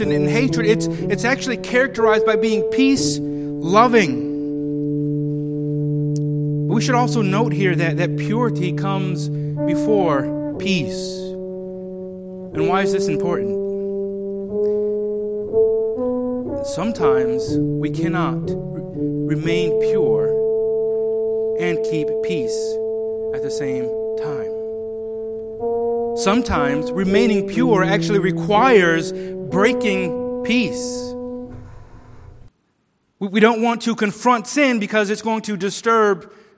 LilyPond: \new Staff \with { instrumentName = "tuba" } { \time 4/4 \tempo 4 = 61 d8 e8 fis4 a4 d4~ | d1~ | d4.~ d16 d'4 fis4~ fis16~ | fis8. g2 gis4 a16~ |
a16 b8 cis'8 a8 d8 e8 fis8 d8 a16~ | a1~ | a2 ais4 b8 g8 | e4 fis4 b2 | }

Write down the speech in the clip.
and, and hatred. It's, it's actually characterized by being peace loving. But we should also note here that, that purity comes before peace. And why is this important? Sometimes we cannot re- remain pure and keep peace at the same time. Sometimes remaining pure actually requires breaking peace. We don't want to confront sin because it's going to disturb